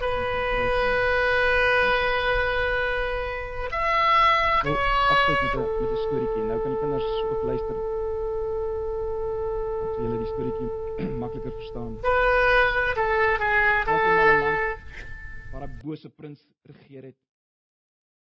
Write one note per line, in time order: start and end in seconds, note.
0.00 3.69 B4
3.71 4.64 E5
4.64 5.56 C#5
5.56 12.03 A4
12.03 12.95 B4
12.96 13.39 A4
13.39 13.85 G#4
13.86 14.78 A4